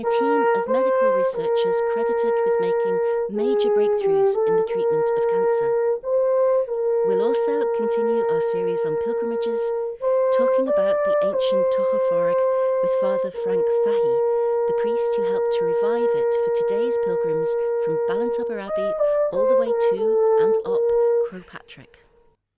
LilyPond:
\new Staff \with { instrumentName = "horn" } { \time 4/4 \tempo 4 = 90 ais'4 c''4 ais'2~ | ais'4 gis'4 g'8 a'8 ais'4~ | ais'4 c''4 ais'2~ | ais'2. c''4 |
d''4 c''2. | ais'1~ | ais'1 | dis''8 d''8 c''8 ais'8 a'4 ais'4 | }